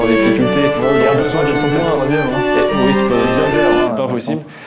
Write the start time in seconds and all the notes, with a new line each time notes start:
0.00 A3 E4 A4 C#5
0.18 G3
0.39 F#3 D4 D5
0.61 D3
0.82 A3 E5
1.01 C#4
1.18 D3 D4 F#5
2.09 G5
2.29 D4 F#4 D5 A5
2.67 G3 G4 A#5
2.91 C5
3.09 C4 D#5 A5
3.51 D4 F4 D5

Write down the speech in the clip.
en difficulté. Ouais, il y a besoin match, de ils sont peut-être troisième. Hein. Et- oui, c'est pas, c'est pas- c'est hein, possible.